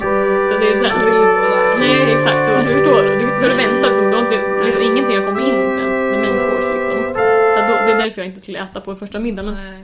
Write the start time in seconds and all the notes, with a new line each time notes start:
0.00 G3 G4 B4 D5
0.88 F#3 A4
1.35 B4
1.78 D3 G4 C5
2.23 F#4
2.65 G3 G4 B4
5.34 C4 C5 E5
6.27 B3
7.14 A3 A4 F5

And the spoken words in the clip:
Mm. Så det är där. Så vill du inte vara där. Nej exakt, och, du förstår. Du ska du vänta liksom, du har inte, liksom, ingenting har kommit in ens, the main course liksom. Så då, det är därför jag inte skulle äta på en första middag, men, Nej.